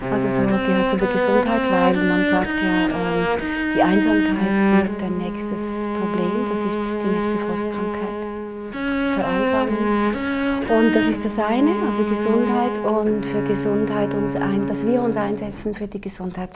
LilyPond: \new Staff \with { instrumentName = "cello" } { \time 4/4 \tempo 4 = 124 c4 c'4 b4 c'4 | d'4 dis'4 ais4 dis'4~ | dis'4 g4 gis2~ | gis1~ |
gis2 cis'4 c'4 | gis4 cis'4 dis'4 gis4~ | gis2. cis4~ | cis1 | }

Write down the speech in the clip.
also so gehört zu der Gesundheit, weil man sagt ja, ähm, die Einsamkeit wird ein nächstes Problem, das ist die nächste Volkskrankheit, Vereinsamung. Und das ist das eine, also Gesundheit und für Gesundheit uns ein, dass wir uns einsetzen für die Gesundheit